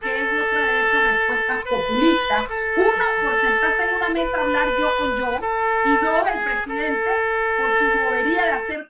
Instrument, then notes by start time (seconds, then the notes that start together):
oboe
0.01 A4
1.65 B4
2.49 A4
4.16 B4
5.41 A4
6.25 G#4
6.68 A4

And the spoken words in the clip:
que es otra de esas respuestas populistas. Uno, por sentarse en una mesa a hablar yo con yo. Y dos, el presidente por su bobería de hacer